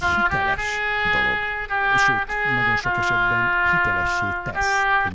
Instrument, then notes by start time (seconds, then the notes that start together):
oboe
0.01 F4
0.29 G4
0.56 G#4
1.69 G4
2.28 G#4
2.83 F4
4.54 G4